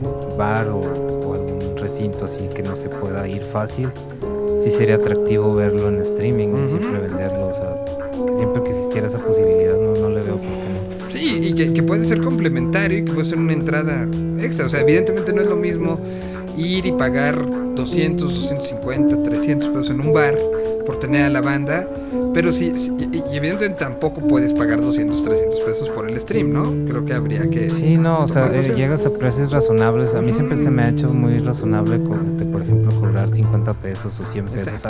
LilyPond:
\new Staff \with { instrumentName = "tuba" } { \time 4/4 \tempo 4 = 57 cis1 | gis2~ gis8. cis'4 b16~ | b8. a4 fis4 e4~ e16~ | e2 a8 gis8 fis4 |
b4 f8 cis'8 d'4 a4 | d'8 cis'8 b4 cis'4 d'4 | a4 d4 e4 fis8 gis8 | a4 d4 e4 a,4 | }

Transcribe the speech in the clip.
bar o, o algún recinto así que no se pueda ir fácil, sí sería atractivo verlo en streaming y siempre venderlo. O sea, que siempre que existiera esa posibilidad, no, no le veo por qué no. Sí, y que, que puede ser complementario y que puede ser una entrada extra. O sea, evidentemente no es lo mismo ir y pagar 200, 250, 300 pesos en un bar por tener a la banda. Pero sí, sí, y, evidentemente tampoco puedes pagar 200, 300 pesos por el stream, ¿no? Creo que habría que... Sí, no, o sea, eh, llegas a precios razonables. A mí siempre se me ha hecho muy razonable, este, por ejemplo, cobrar 50 pesos o 100 pesos, Exacto.